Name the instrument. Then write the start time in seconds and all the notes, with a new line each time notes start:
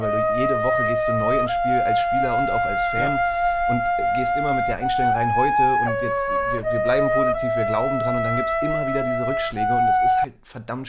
flute
0.00 D#5
1.46 F5
4.79 F#5
5.14 G#5
5.86 C#5
6.62 D#5
7.33 E5
9.53 F#5